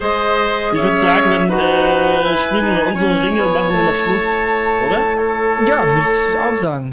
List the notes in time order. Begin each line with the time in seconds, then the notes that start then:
0.00 G#3 G#4 C5 D#5
0.73 C#4 C#5 E5
1.48 D#4 F#4 B4 F#5
2.22 E4 G#5
2.60 D#4
2.94 C#4 C#5
3.36 B3
3.69 A3 A5
5.17 A4 C#5